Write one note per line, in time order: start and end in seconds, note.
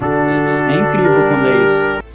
0.00 1.02 D3
0.00 2.01 D4
0.00 0.98 F#4
0.00 1.03 A4
1.02 2.01 G3
1.02 2.01 G4
1.02 2.01 A#4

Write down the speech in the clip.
Uhum. É incrível quando é isso.